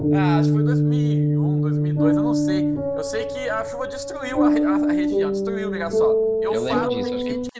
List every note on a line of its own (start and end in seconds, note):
0.00 1.96 D3
1.96 2.75 D4
2.75 4.33 C#4
4.34 5.10 D4
5.10 5.89 G3
5.91 6.70 A3
6.70 7.49 B3